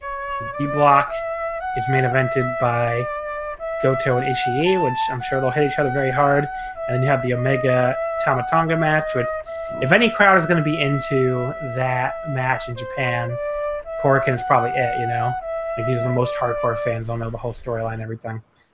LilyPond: \new Staff \with { instrumentName = "flute" } { \time 4/4 \tempo 4 = 113 cis''4 d''4 e''4 fis''4 | e''4 d''4.~ d''16 e''4 fis''16~ | fis''8. a''4 fis''2~ fis''16~ | fis''8. e''4 dis''4 e''4 fis''16~ |
fis''16 e''8 dis''4 e''2~ e''16~ | e''1 | c''4 d''4 e''4 fis''4~ | fis''4 e''4. d''4. | }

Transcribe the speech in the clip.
B Block is main evented by Goto and Ishii, which I'm sure they'll hit each other very hard. And then you have the Omega Tama Tonga match with if any crowd is going to be into that match in Japan, Korakuen is probably it. You know, like these are the most hardcore fans. They'll know the whole storyline, everything.